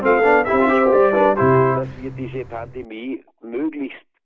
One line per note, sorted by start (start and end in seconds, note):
0.00 0.24 A3
0.00 0.22 C4
0.00 0.46 A4
0.00 0.44 F5
0.23 0.46 B3
0.23 0.45 D4
0.44 0.59 E4
0.44 0.68 G4
0.44 0.89 E5
0.51 0.93 C4
0.59 0.69 F4
0.69 1.13 G4
0.69 1.14 C5
0.92 1.38 G3
0.92 1.36 D5
1.14 1.36 D4
1.14 1.34 B4
1.34 1.85 C3
1.34 1.82 E4
1.34 1.79 G4
1.34 1.80 C5